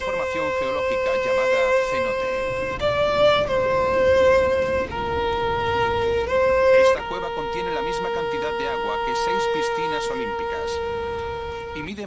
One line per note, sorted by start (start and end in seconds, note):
0.00 2.79 C5
2.79 3.47 D5
3.47 4.87 C5
4.90 6.27 A#4
6.27 6.96 C5
6.98 11.86 A#4